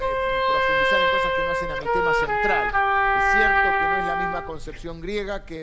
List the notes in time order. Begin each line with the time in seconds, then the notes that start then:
0.00 C5
1.84 A#4
2.27 G#4
2.72 G4